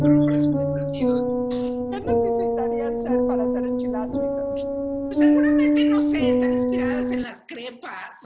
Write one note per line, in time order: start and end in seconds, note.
0.00 0.52 D4
0.52 0.99 C#4
0.99 2.03 B3
2.06 3.07 A#3
3.07 4.11 B3
4.12 5.14 C#4
5.14 6.18 D4
6.19 7.23 B3